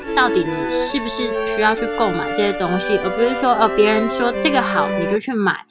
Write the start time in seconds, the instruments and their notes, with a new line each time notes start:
0.00 cello C#4, viola E4, violin A4 A5
0.45 cello B3, violin B4
0.87 cello A3, viola A4, violin C#5
1.33 violin G5
1.75 cello D4, violin D5 F5
2.61 cello B3, viola G4, violin G5
3.03 violin F5
3.47 cello C4, violin E5
3.91 violin C5
4.32 cello G3, violin D5
4.77 violin B4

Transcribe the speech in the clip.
到底你是不是需要去购买这些东西，而不是说呃别人说这个好你就去买。